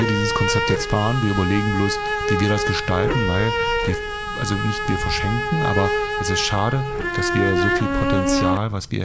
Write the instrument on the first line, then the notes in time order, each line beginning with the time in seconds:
cello
0.00 A#4
0.75 G#4
3.11 A#4
3.88 G#4
7.02 F4
7.79 C#4